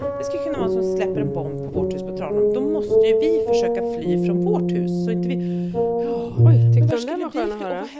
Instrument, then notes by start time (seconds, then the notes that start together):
tuba
0.00 C#4
0.58 F#3
1.15 C#3
1.74 F#3
2.28 G#3
2.88 A3
3.46 A#3
4.03 F3
5.74 A#3
6.37 A#2